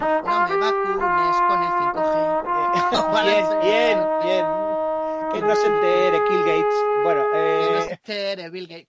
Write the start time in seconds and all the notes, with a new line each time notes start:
0.00 D#4
0.26 F4
0.49 G4
1.00 F4
1.95 D#4
2.45 F4
2.95 D#4
5.40 G#4